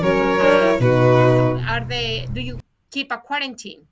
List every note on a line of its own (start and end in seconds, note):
0.00 0.79 F#3
0.00 0.39 C#4
0.00 0.79 A#4
0.00 0.80 C#5
0.41 0.60 D4
0.60 0.79 E4
0.79 1.57 B2
0.79 1.59 D#4
0.79 1.60 F#4
0.79 1.58 B4